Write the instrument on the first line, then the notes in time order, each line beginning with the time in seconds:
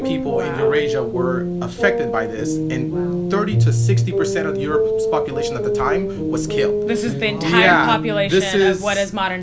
tuba
0.00 C4
0.29 A#3
0.57 A3
1.12 F3
1.78 A#3
2.37 D#3
2.91 F3
3.51 A#2
4.10 G3
4.70 A3
5.31 A#3
5.57 G#3
5.86 G3
6.16 D#3
6.47 G#3
7.07 C#3
7.62 D#3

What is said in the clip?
people in Eurasia were affected by this, and Wow. 30 to 60 percent of Europe's population at the time was killed. This is the entire Yeah, population this is- of what is modern